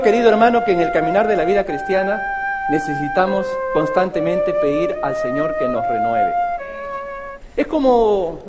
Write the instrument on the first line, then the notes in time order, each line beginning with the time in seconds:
flute
0.00 F5
1.66 G5
3.25 C5
4.12 D5
4.94 D#5
5.75 F5
6.58 C#5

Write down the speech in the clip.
querido hermano, que en el caminar de la vida cristiana necesitamos constantemente pedir al Señor que nos renueve. Es como,